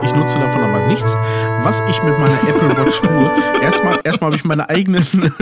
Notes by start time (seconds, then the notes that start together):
0.00 B2 D4 F#4 B4
0.52 G#4
0.99 A2 E4 A4 C#5
2.01 A3
3.00 B3 D4 D5
3.51 G#4